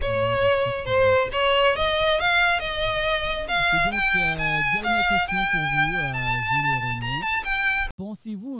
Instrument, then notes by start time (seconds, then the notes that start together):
violin
0.01 C#5
0.85 C5
1.32 C#5
1.76 D#5
2.20 F5
2.59 D#5
3.48 F5
3.91 G5
4.38 G#5
4.83 F5
5.27 G5
6.13 A5
7.01 A#5
7.21 A5
7.44 G5